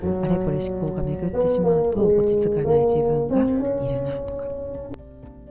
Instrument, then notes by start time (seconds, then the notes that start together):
tuba
0.01 F#3
1.33 B3
1.63 A#3
1.97 G#3
2.64 A#3
3.30 C4
3.59 C#4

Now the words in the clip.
あれこれ思考が巡ってしまうと落ち着かない自分がいるなとか。